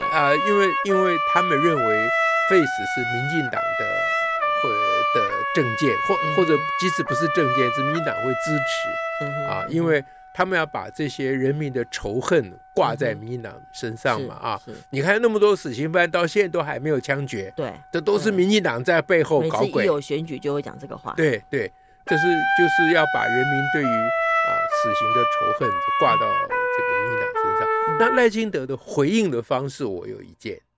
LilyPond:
\new Staff \with { instrumentName = "trumpet" } { \time 4/4 \tempo 4 = 68 cis''4 d''4 e''4 fis''4 | e''4 d''4 cis''2 | d''4 e''2 fis''4~ | fis''1~ |
fis''1~ | fis''1~ | fis''4 g''4 fis''4 e''4 | d''4 cis''4 b'4 a'4 | }